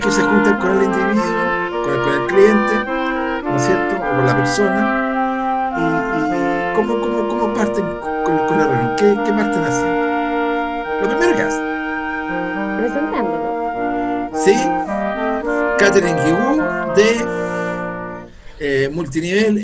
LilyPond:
<<
  \new Staff \with { instrumentName = "flute" } { \time 4/4 \tempo 4 = 105 ais'4 c''2 d''4 | g''2 f''2 | e''4 g''4 f''2 | d''2 g''2 |
f''2. g''4~ | g''2. f''4~ | f''4 g''4 dis''4 d''4 | c''2 ais'2 | }
  \new Staff \with { instrumentName = "oboe" } { \time 4/4 f'4. g'8 a'4 ais'4 | d''4 c''8 ais'8 a'4 g'4~ | g'2 f'4 a'4 | ais'1~ |
ais'1~ | ais'1~ | ais'2 g'4 f'4 | g'4 f'8 dis'8 d'2 | }
  \new Staff \with { instrumentName = "clarinet" } { \time 4/4 d'4 c'4 f'2~ | f'4 e'4 f'4 d'4 | c'2. f'4~ | f'2 dis'2 |
d'2. dis'4~ | dis'1 | d'4 dis'4 ais8 c'8 d'8 c'8 | ais4 a4 f2 | }
  \new Staff \with { instrumentName = "bassoon" } { \time 4/4 ais4 a4 f4 ais4 | b4 c'4 d'4 b4 | c'2 a4 f4 | ais4 ais,4 dis2 |
ais2. dis4~ | dis4. f8 g8 gis8 ais4 | ais,4 dis8 f8 g8 a8 ais4 | dis4 f4 ais,2 | }
>>